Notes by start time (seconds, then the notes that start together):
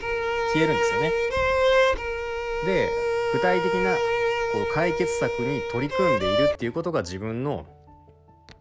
0.00 A#4
1.30 C5
1.97 A#4
5.90 C5
6.20 D5